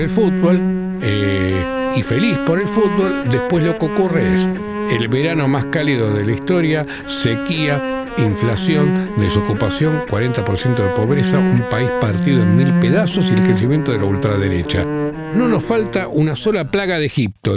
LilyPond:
\new Staff \with { instrumentName = "cello" } { \time 4/4 \tempo 4 = 119 fis2 cis'4 c'4 | cis'4 gis4 cis'8 b8 a8 gis8 | fis4 gis4 cis2~ | cis2 cis'4 c'4 |
ais8 gis8 fis4 gis4 cis'8 b8 | ais4 b4 fis4 b4 | f2 fis4 cis4~ | cis4 d4 dis4 ais,4 | }